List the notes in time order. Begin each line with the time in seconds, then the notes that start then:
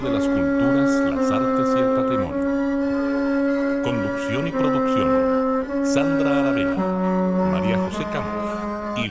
0.00 C#4
1.13 C4
2.28 C#4
4.51 C4
5.67 C#4
6.76 F#3
7.91 G#3